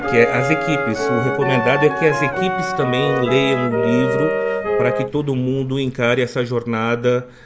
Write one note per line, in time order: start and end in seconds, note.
0.00 0.92 C#4
0.00 0.95 G#4
0.00 2.80 C#5
0.00 0.93 F5
0.94 1.20 A3
0.94 1.40 C#4
0.94 1.40 F#5
1.20 1.42 G#3
1.40 1.86 F#3
1.40 2.09 F#4
1.40 1.86 A5
1.86 2.32 C#4
1.86 2.32 G#5
2.10 2.33 F4
2.32 2.80 F#3
2.32 3.25 F#4
2.32 2.78 F#5
2.78 3.03 B3
2.78 3.72 B4
2.78 3.24 D#5
3.03 3.25 A#3
3.24 3.71 G#3
3.24 3.70 G#4
3.24 3.71 E5
3.70 4.64 G3
3.70 4.63 A#4
3.70 4.65 C#5
3.70 5.09 D#5
4.63 5.10 G#3
4.63 5.10 G#4
4.63 5.12 C5